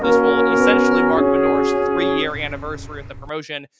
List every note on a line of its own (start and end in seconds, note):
0.00 0.57 A#3
0.00 2.26 C#4
0.00 2.28 F#4
0.00 1.15 A#4
0.57 1.13 B3
1.16 2.29 C#4
1.16 2.29 G#4